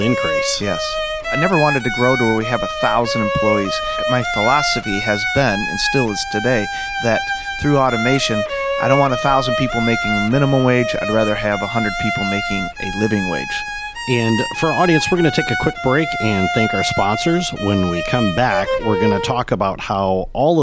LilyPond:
\new Staff \with { instrumentName = "violin" } { \time 4/4 \tempo 4 = 99 cis''4 dis''4 e''8 gis''8 fis''4 | dis''4 cis''4 dis''4 f''4 | fis''4 gis''4 g''2~ | g''4 f''8 dis''8 cis''4 dis''4 |
f''4 dis''2 f''4~ | f''4 gis''2 ais''4 | gis''4 fis''4 f''2~ | f''4 dis''4. d''16 c''16 ais'4 | }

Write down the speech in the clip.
increase. yes. I never wanted to grow to where we have a thousand employees. My philosophy has been, and still is today, that through automation, I don't want a thousand people making minimum wage. I'd rather have a hundred people making a living wage. And for our audience, we're going to take a quick break and thank our sponsors. When we come back, we're going to talk about how all